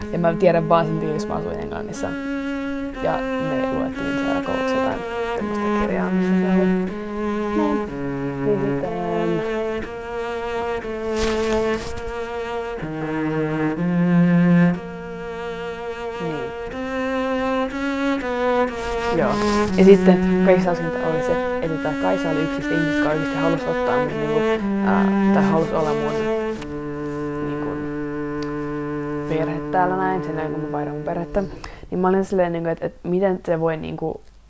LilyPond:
\new Staff \with { instrumentName = "cello" } { \time 4/4 \tempo 4 = 61 gis2 cis'4 c'4 | cis'8 c'8 ais8 gis8 fis4 gis4 | cis4 a4 ais4 a4 | ais4 dis4 f4 ais4~ |
ais4 c'4 cis'8 b8 ais8 gis8 | fis4 b4 cis'4 d'8 cis'8 | b8 a8 g4 a4 d4~ | d1 | }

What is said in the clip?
Ja mä tiedän vaan sen jos mä asuin Englannissa. Ja me luettiin siellä koulussa jotain tämmöistä kirjaa, missä se oli. Niin. Niin sitten... Uh, niin. Joo. Ja sitten kaikista hauskinta oli se, että tämä Kaisa oli yksi ihmisistä, jotka oikeasti halusi ottaa mut niinku, ää, tai halusi olla mun niinku, perhe täällä näin, sen jälkeen kun mä vaihdan mun perhettä. Niin mä olin silleen, niinku, että, että miten se voi niinku,